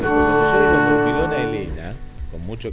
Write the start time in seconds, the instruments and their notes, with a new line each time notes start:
0.00 cello D3, viola A3, saxophone D4, oboe F#4